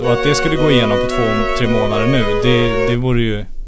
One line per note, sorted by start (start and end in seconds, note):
0.00 0.54 A#3
0.00 2.14 F#4
0.00 0.55 C#5
0.00 0.55 F#5
0.55 1.36 B3
0.55 1.09 B4
0.55 1.09 D#5
1.09 1.63 C#5
1.09 1.62 E5
1.36 1.61 A#3
1.61 1.88 B3
1.61 1.90 B4
1.61 2.43 D#5
1.91 2.17 A#3
1.91 2.18 C#5
2.14 2.43 G#3
2.14 2.68 G#4
2.14 2.43 B4
2.43 2.95 A#3
2.43 2.95 A#4
2.43 2.95 C#5
2.68 2.95 F#4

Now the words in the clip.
och att det skulle gå igenom på två, tre månader nu, det, det vore ju